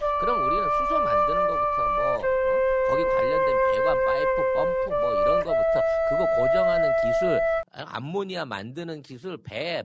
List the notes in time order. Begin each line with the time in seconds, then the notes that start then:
0.00 D5
2.22 C5
4.89 D5
5.45 E5